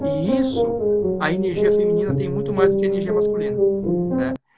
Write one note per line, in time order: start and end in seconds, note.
0.00 0.25 C#4
0.27 0.53 C4
0.55 0.79 A#3
0.79 1.02 G#3
1.02 1.53 F#3
1.55 2.06 G#3
2.08 2.57 C#3
2.57 3.07 G3
3.07 3.57 G#3
3.57 3.83 G3
3.85 4.10 F3
4.10 4.35 C4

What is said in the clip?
E isso, a energia feminina tem muito mais do que a energia masculina, né?